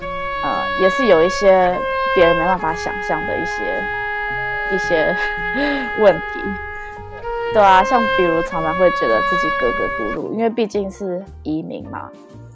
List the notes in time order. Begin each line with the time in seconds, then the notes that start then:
0.00 C#5
1.72 C5
2.58 G#4
7.22 A#4
7.65 C5
8.49 C#5